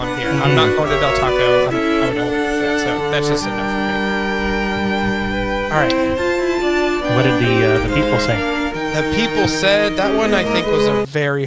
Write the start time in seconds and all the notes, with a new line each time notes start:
0.00 B3 D4 B4 F#5
0.21 C#4 E4
0.42 D4 F#4
0.82 A#3 G4 C#5 E5
1.06 F#4
1.24 B3 B4 D5
1.70 C#4 E4 A4 E5
2.10 D4 F#5
2.97 D3
3.40 G3 A#4 G5
5.30 B4
5.74 C4 E4 C5
6.16 F4 A5
6.38 E4
6.60 D4 D5
7.00 B3 D4 G5
7.42 C4 D#4 G4
7.65 A#3
7.87 G#3 C5 F5
8.28 A#3 D4 A#4
8.73 D#3 D#4 G5
9.78 D#5
10.01 C#4 G4
10.20 G#2 B3 G#4
10.42 A#3 A#4
10.61 G#3 B4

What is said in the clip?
I'm here. I'm not going to Del Taco. I'm I would only go for that. So that's just a no for me. All right. What did the uh, the people say? The people said that one I think was a very